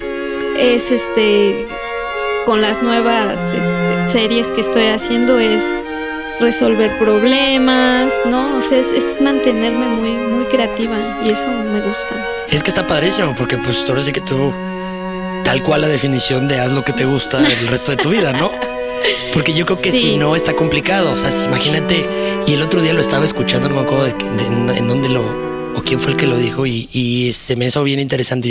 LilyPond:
<<
  \new Staff \with { instrumentName = "violin" } { \time 4/4 \tempo 4 = 72 cis''2 f''4 e''4 | f''4 dis''4 f''4 g''4 | gis''8 g''8 f''4 dis''2~ | dis''4 f''4 fis''4 gis''4~ |
gis''4 ais''2 fis''4~ | fis''4 dis''2. | b'4 e''4 d''4 cis''4 | d''4 b'2 g'4 | }
  \new Staff \with { instrumentName = "violin" } { \time 4/4 gis'4 ais'4 cis''4 c''4~ | c''2 ais'2 | c''4 d''8 c''8 ais'4 gis'8 ais'8 | c''4 cis''2 dis''4 |
cis''1~ | cis''4 b'2. | fis'4 b'4 a'2~ | a'4 g'4 fis'4 e'4 | }
  \new Staff \with { instrumentName = "viola" } { \time 4/4 f'2 ais'8 gis'8 g'4 | gis'4 g'4 f'4 dis'4~ | dis'4 ais'8 gis'8 g'8 f'8 dis'4 | gis'2 ais'4 dis'4 |
f'4 fis'2.~ | fis'1 | dis'4 e'4 fis'4 e'4 | d'2 b2 | }
  \new Staff \with { instrumentName = "cello" } { \time 4/4 cis'4 ais2 c'4 | f4 c'4 d'4 dis'4 | c'4 ais4 dis'8 cis'8 c'4 | gis4 cis'4 ais4 c'4 |
cis'4 fis2 ais4~ | ais4 b2 b,4 | a4 g4 fis8 g8 a8 g8 | fis8 d8 g4 dis4 e4 | }
>>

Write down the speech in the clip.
Es este. Con las nuevas este, series que estoy haciendo es resolver problemas, ¿no? O sea, es, es mantenerme muy, muy creativa y eso me gusta. Es que está padrísimo porque pues ahora sí que tú, tal cual la definición de haz lo que te gusta el resto de tu vida, ¿no? Porque yo creo que Sí. si no está complicado, o sea, si imagínate, y el otro día lo estaba escuchando, no me acuerdo de, de- en, en dónde lo, o quién fue el que lo dijo, y, y se me hizo bien interesante y